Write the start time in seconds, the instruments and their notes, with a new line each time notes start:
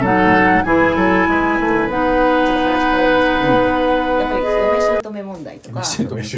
0.00 bassoon F#3, clarinet D#4, oboe A4, flute F#5
0.63 bassoon E3, clarinet E4, oboe G#4, flute G#5
0.95 bassoon F#3, oboe A4
1.27 bassoon G#3, oboe B4
1.59 bassoon A3
1.87 bassoon B3, clarinet D#4, flute F#5
4.40 clarinet G#4, flute D#5